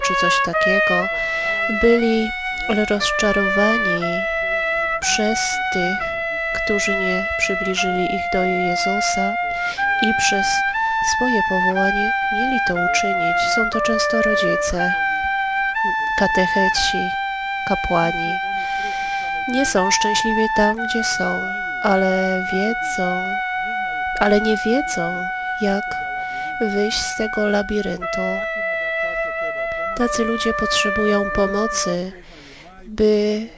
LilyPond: \new Staff \with { instrumentName = "trumpet" } { \time 4/4 \tempo 4 = 60 cis''8 dis''8 e''4 fis''4 d''4 | e''4 fis''4 e''4.~ e''16 f''16~ | f''4.~ f''16 g''4 a''4 g''16~ | g''8. f''4 d''4 g''4 a''16~ |
a''8. g''2. a''16~ | a''8. fis''2.~ fis''16~ | fis''1 | e''2 d''2 | }